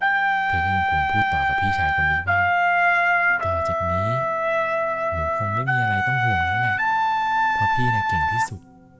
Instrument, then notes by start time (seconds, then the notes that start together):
trumpet
0.00 G5
2.26 F5
3.40 E5
5.66 F#5
6.78 A5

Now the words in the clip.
เธอก็ยังคงพูดต่อกับพี่ชายคนนี้ว่าต่อจากนี้หนูคงไม่มีอะไรต้องห่วงแล้วแหละเพราะพี่น่ะเก่งที่สุด